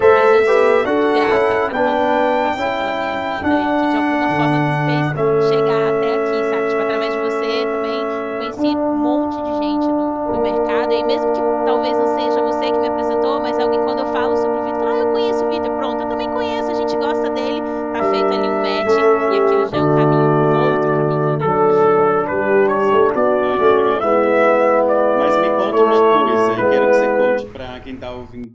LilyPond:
<<
  \new Staff \with { instrumentName = "trumpet" } { \time 4/4 \tempo 4 = 70 e''4 fis''4 g''2 | fis''2 e''2~ | e''2 f''2~ | f''1~ |
f''1~ | f''4 e''2 d''4~ | d''4 a'4 b'8 cis''8 d''4 | e''4 d''4 cis''4 b'4 | }
  \new Staff \with { instrumentName = "horn" } { \time 4/4 c''8 b'8 a'4 b'4 a'4~ | a'1~ | a'1 | ais'1~ |
ais'1~ | ais'2 a'8 g'8 fis'4~ | fis'4 a'4 g'4 fis'4 | e'1 | }
  \new Staff \with { instrumentName = "trombone" } { \time 4/4 a'8 g'8 fis'8 e'8 d'4 e'4 | d'2 cis'2~ | cis'2 d'2~ | d'1~ |
d'1~ | d'2 cis'4 a4~ | a4 d'2~ d'8 cis'8 | b2 a4 b4 | }
  \new Staff \with { instrumentName = "tuba" } { \time 4/4 a4 d'8 cis'8 b4 cis'4 | d'4 d4 a2~ | a2 d'2 | ais1~ |
ais1~ | ais4 g4 a4 d4~ | d4 fis4 g8. a16 b8 a8 | gis2 a4 gis4 | }
>>